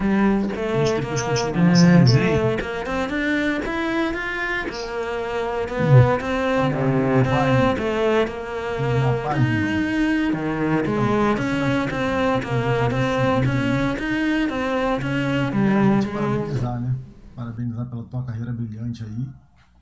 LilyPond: \new Staff \with { instrumentName = "cello" } { \time 4/4 \tempo 4 = 116 g4 a4 ais4 f4 | a4 ais8 c'8 d'4 e'4 | f'4 ais2 b4 | c'4 c4 c'4 a4 |
ais2 dis'2 | dis4 gis4 cis'4 c'4 | ais4 c'4 cis'4 dis'4 | c'4 cis'4 g4 gis4 | }